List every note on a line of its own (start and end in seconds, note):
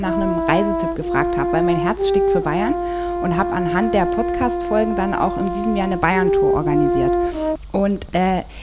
0.01 0.99 E4
0.99 1.96 F4
1.96 2.43 G4
2.43 6.08 F4
6.10 6.59 G4
6.59 7.32 F4
7.32 7.56 D#4